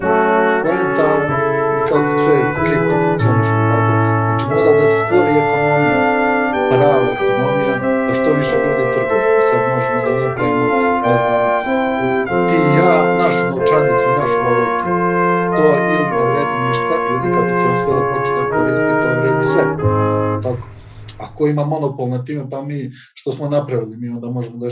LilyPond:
<<
  \new Staff \with { instrumentName = "trumpet" } { \time 4/4 \tempo 4 = 94 fis'4 a'2 b'4~ | b'4 a'2 e''4 | f''2~ f''16 g''4.~ g''16~ | g''16 e''2.~ e''8.~ |
e''16 f''4 g''2 f''8.~ | f''4~ f''16 c''4 cis''4 c''8.~ | c''16 dis''4 cis''4.~ cis''16 c''4 | cis''4 ais'2 gis'4 | }
  \new Staff \with { instrumentName = "horn" } { \time 4/4 cis'4 fis'8 gis'8 a'2 | gis'4 e'2 a'4~ | a'2~ a'16 g'4 b'8.~ | b'16 c''2.~ c''8.~ |
c''16 a'4 d''4 c''8 g'8 a'8.~ | a'4~ a'16 c''4 ais'4 a'8.~ | a'4~ a'16 ais'4.~ ais'16 gis'4~ | gis'2 g'4 dis'4 | }
  \new Staff \with { instrumentName = "trombone" } { \time 4/4 a4 cis'4 e'4 fis'4 | e'8 d'8 cis'2. | d'2.~ d'16 g'8.~ | g'2~ g'16 a'4. g'16~ |
g'16 f'2 e'4 c'8.~ | c'4~ c'16 f'2~ f'8.~ | f'1~ | f'4 dis'4. cis'8 c'4 | }
  \new Staff \with { instrumentName = "tuba" } { \time 4/4 fis2 cis4 d4 | e4 a,2 a4 | d'4~ d'16 c'4 b4 g8.~ | g16 c'4 ais4 a4.~ a16~ |
a16 d'8 c'8 ais4 c'4 f8.~ | f4~ f16 a4 ais4 f8.~ | f4~ f16 ais4.~ ais16 f4 | cis4 dis2 gis,4 | }
>>